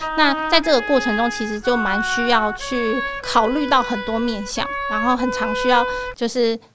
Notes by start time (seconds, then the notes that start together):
0.00 D#4
0.62 G#4
1.63 F#4
2.59 C#5
3.23 B4
4.55 C#5
5.17 B4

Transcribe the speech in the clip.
那在这个过程中，其实就蛮需要去考虑到很多面向，然后很常需要就是